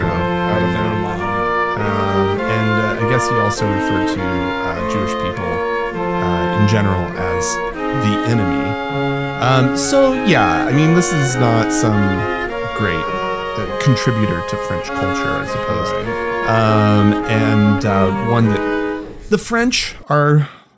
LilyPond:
<<
  \new Staff \with { instrumentName = "oboe" } { \time 4/4 \tempo 4 = 101 c''2 d''4 dis''4 | f''4 d''4 c''4 f''4 | dis''4 cis''4 c''2 | cis''4 dis''4 f''2~ |
f''8 fis''8 gis''4 fis''2 | f''8 dis''8 f''4 dis''2~ | dis''4 f''4 dis''4 cis''4 | dis''4 f''4 dis''8 cis''8 b'4 | }
  \new Staff \with { instrumentName = "saxophone" } { \time 4/4 a'2 ais'2 | c''4 ais'4 a'4 ais'4 | c''4 ais'4 a'2 | ais'4 gis'2.~ |
gis'2 cis''4 gis'4~ | gis'4 cis''2 c''4~ | c''4 cis''4 c''4 ais'4 | gis'2 ais'4 gis'4 | }
  \new Staff \with { instrumentName = "cello" } { \time 4/4 f'2. g'4 | f'2 dis'4 f'4~ | f'1~ | f'4 dis'4 cis'2~ |
cis'4 dis'4 f'4 dis'4 | f'4 ais'2 gis'4~ | gis'2. f'4 | dis'4 cis'4 ais4 dis'4 | }
  \new Staff \with { instrumentName = "double bass" } { \time 4/4 f2 ais4 a8 g8 | a4 ais4 c'4 cis'4 | a4 ais4 f2 | ais4 c'4 cis'4 cis4 |
cis'4 c'4 ais4 c'4 | cis'8 c'8 ais8 gis8 fis4 gis4~ | gis4 cis'4 gis4 ais4 | c'4 cis'4 g4 gis4 | }
>>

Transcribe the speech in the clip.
Of a, out I of an imam. Um, and uh, I guess he also referred to uh, Jewish people uh, in general as the enemy. Um, so, yeah, I mean, this is not some great uh, contributor to French culture, I suppose. Right. um, and uh, one that the French are